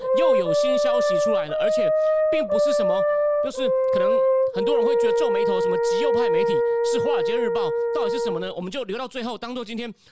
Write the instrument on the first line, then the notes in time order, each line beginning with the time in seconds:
horn
0.00 C5
0.45 D5
1.48 D#5
2.49 D5
3.53 C5
4.53 A#4